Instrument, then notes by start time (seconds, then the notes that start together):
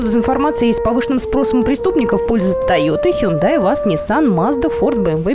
horn
0.00 A#4
1.19 A4
1.77 A#4
2.36 C5
2.92 D5
4.10 A#4